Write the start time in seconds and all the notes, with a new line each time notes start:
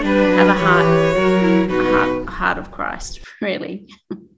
0.00 G3 D4 B4
0.28 F#3
0.56 E3 G4 C#5
1.11 F#3 F#4 A#4
1.41 E4
1.68 B2 D#4 F#4 B4